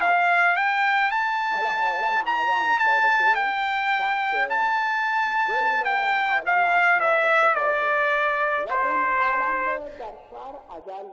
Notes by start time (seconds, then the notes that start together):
0.00 F5
0.56 G5
1.11 A5
2.25 A#5
2.78 A5
3.35 G5
4.49 A5
5.84 G5
6.45 F5
7.00 E5
7.55 D5
8.69 C5